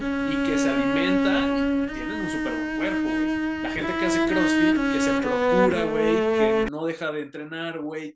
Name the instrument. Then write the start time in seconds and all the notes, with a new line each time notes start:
cello
0.00 C#4
1.87 D#4
3.81 E4
4.29 D#4
4.75 C#4
5.23 B3
5.72 A3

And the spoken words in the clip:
y que se alimenta y tienen un súper buen cuerpo, güey. La gente que hace CrossFit, que se procura, güey, que no deja de entrenar, güey,